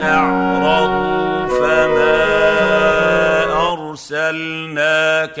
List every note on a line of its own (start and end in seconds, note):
0.00 1.47 F#3
0.00 0.73 C#4
0.00 1.47 A#4
0.00 1.49 F#5
0.73 2.21 F#4
1.47 1.84 B3
1.47 3.69 B4
1.47 2.97 D#5
1.87 2.22 A#3
2.21 2.58 G#3
2.21 3.69 G#4
2.58 2.95 F#3
2.97 3.71 F3
2.97 3.71 C#5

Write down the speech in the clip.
أعرضوا فما أرسلناك